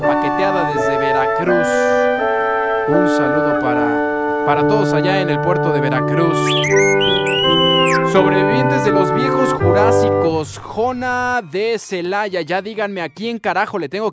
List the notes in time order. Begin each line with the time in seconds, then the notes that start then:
0.00 D4 F#4 D5 A5
0.71 C#4 A4 E5
1.45 B3 B4 D5 G5
2.17 C#4 A4 E5
2.89 D4 D5 F#5
3.62 D4 A4
4.55 D3
5.94 F#4 D5
6.67 G3 G4 B4
7.03 F#3
7.41 E3 C4 C5
8.14 D3 D4 B4
8.49 C3
8.84 D3 F#4 A4
9.23 C4
9.59 G2 B3 D4 G4